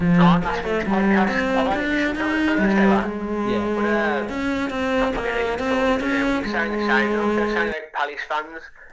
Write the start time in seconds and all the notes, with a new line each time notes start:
0.00 F3
0.44 A#3
0.63 A3
0.86 G3
1.28 C4
1.74 D4
2.15 D#4
2.58 G3
3.01 G#3
4.29 C#4
4.69 C4
5.15 A#3
5.58 C4
6.00 C#4
6.44 G#3